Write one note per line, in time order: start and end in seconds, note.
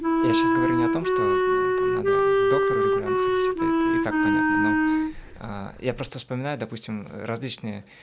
0.00 1.00 E4
1.00 2.02 F#4
2.02 3.02 G4
3.02 3.53 F#4
3.55 4.06 E4
4.07 5.09 D#4